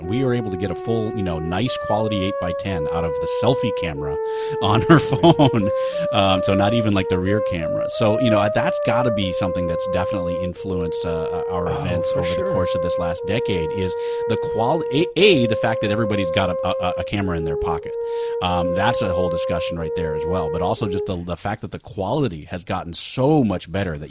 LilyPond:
\new Staff \with { instrumentName = "horn" } { \time 4/4 \tempo 4 = 91 fis'2~ fis'8 d''8 cis''4 | b'2 a'2 | ais'8 c''8 d''4. ais'8 c''8 d''8 | dis''4 d''4 c''2 |
ais'2 c''2 | ais'2. c''4~ | c''2 gis'4 ais'4 | c''2 ais'4. gis'8 | }